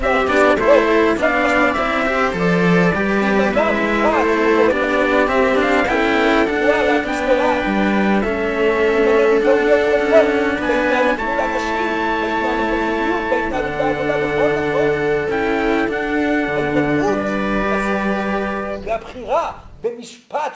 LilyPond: <<
  \new Staff \with { instrumentName = "trumpet" } { \time 4/4 \tempo 4 = 102 e''8 d''8 c''4 f''4 e''4 | d''2 e''4 c''4 | d''4 e''8 f''8 g''4 fis''4 | g''2 e''2 |
fis''2 gis''4 a''4~ | a''2. fis''4~ | fis''2 g''4 fis''4~ | fis''4 d''2. | }
  \new Staff \with { instrumentName = "viola" } { \time 4/4 g'4 a'4 d''4. c''8~ | c''4 b'2 a'4 | g'2 a'2 | b'2 a'2~ |
a'2 b'4 cis''4~ | cis''2. a'4~ | a'1~ | a'4 b'2. | }
  \new Staff \with { instrumentName = "cello" } { \time 4/4 c'8 d'8 e'4 d'4 e'8 g'8 | a'4 g'4 e'2 | d'4 c'8 d'8 e'4 d'4~ | d'2 cis'2 |
d'2. e'4~ | e'2. d'4~ | d'2 e'4 d'4~ | d'2 g'2 | }
  \new Staff \with { instrumentName = "cello" } { \time 4/4 c'8 b8 a4 b4 c'4 | f4 g4 gis4 a4 | b4 c'4 cis'4 d'4 | b4 g4 a2 |
d'4 cis'4 b4 a4~ | a2. d4~ | d2 cis'4 d'4 | d4 g2. | }
>>